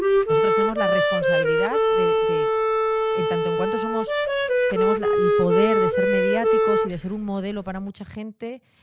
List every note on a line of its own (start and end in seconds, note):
0.00 0.24 G4
0.25 0.72 A4
0.75 1.21 D5
1.21 1.44 C5
1.44 1.68 A#4
1.70 4.07 A4
4.07 4.27 D5
4.27 4.49 C#5
4.49 4.72 B4
4.74 4.98 A4
4.99 5.46 G#4
5.46 5.92 A4
5.92 6.39 B4
6.41 6.88 A4